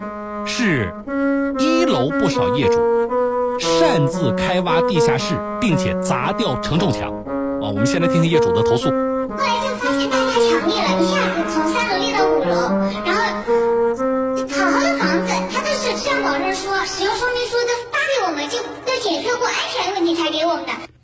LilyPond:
\new Staff \with { instrumentName = "bassoon" } { \time 4/4 \tempo 4 = 116 gis2 cis'4 c'4 | cis'8 b8 ais4 b4 e4 | fis4 b8 ais8 gis4 fis4 | gis4 gis,4 cis4 cis'8 c'8 |
ais4 c'4 gis4 cis'8 c'8 | ais8 gis8 fis4 gis4 cis8 dis8 | f8 g8 gis4 ais4 c'4 | cis'4 fis4 gis4 cis4 | }